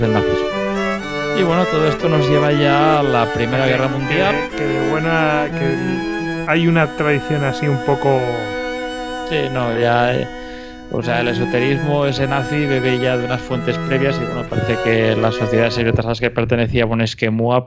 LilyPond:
<<
  \new Staff \with { instrumentName = "violin" } { \time 4/4 \tempo 4 = 120 d''4. e''8 fis''4 e''4 | d''4 e''4 fis''2 | g''4 fis''2 gis''4~ | gis''4 fis''2.~ |
fis''1~ | fis''2 gis''2 | fis''2. e''4~ | e''4 fis''4 dis''2 | }
  \new Staff \with { instrumentName = "violin" } { \time 4/4 a'4 b'8 cis''8 d''4 cis''4 | b'4 a'2. | b'4 c''4 b'2~ | b'1~ |
b'1~ | b'1~ | b'1~ | b'4 cis''4 b'2 | }
  \new Staff \with { instrumentName = "viola" } { \time 4/4 fis'4 g'4 a'4. g'8 | fis'4 e'4 d'2~ | d'4 e'4 dis'4 e'4~ | e'4 dis'2.~ |
dis'1~ | dis'2 e'2 | dis'2. gis'4~ | gis'4 fis'2. | }
  \new Staff \with { instrumentName = "cello" } { \time 4/4 d'4 g4 d4 a4 | b4 cis'4 d'4 cis'4 | b4 a4 b4 e8 fis8 | gis8 e8 b2.~ |
b1~ | b2 e8 fis8 gis8 e8 | b2. e4~ | e4 ais4 b2 | }
>>